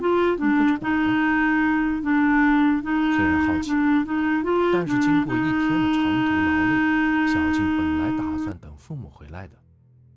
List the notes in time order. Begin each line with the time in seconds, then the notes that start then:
0.00 F4
0.37 D4
0.81 D#4
2.02 D4
2.82 D#4
3.64 D4
4.05 D#4
4.43 F4
4.85 D4
5.26 D#4